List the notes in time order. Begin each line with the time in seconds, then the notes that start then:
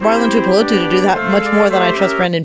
0.00 C4 E4 G4 C5
0.56 B3 D4 D5
1.13 A3 A4 C5 F5
1.40 G#3 D5
1.68 A3 G4 C5 E5
1.94 C#4 A#4